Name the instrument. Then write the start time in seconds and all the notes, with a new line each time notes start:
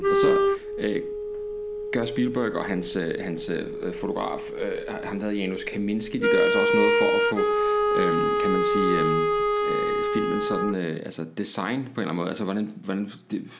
clarinet
0.00 G4
0.56 G#4
6.21 A#4
7.34 G#4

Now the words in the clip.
Og så øh, gør Spielberg og hans, øh, hans øh, fotograf, øh, ham der Janus Kaminski, de gør altså også noget for at få, øh, kan man sige, øh, øh, filmen sådan, øh, altså design på en eller anden måde, altså hvordan, hvordan det,